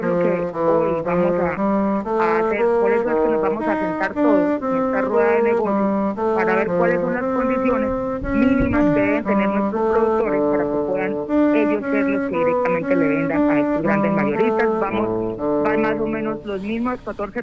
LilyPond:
\new Staff \with { instrumentName = "bassoon" } { \time 4/4 \tempo 4 = 117 f4 e4 f4 g4 | a4 ais4 dis4 dis'4 | d'4 c'4 ais4 g4 | a4 f4 c'2 |
cis'4 d'4 g4 a4 | d2 d'4 cis'4 | b4 cis'4 d'4 g4 | a4 a,4 d2 | }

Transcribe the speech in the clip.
es lo que hoy vamos a a hacer, por eso es que nos vamos a sentar todos en esta rueda de negocios para ver cuáles son las condiciones mínimas que deben tener nuestros productores para que puedan ellos ser los que directamente le vendan a estos grandes mayoristas. Vamos, van más o menos los mismos 14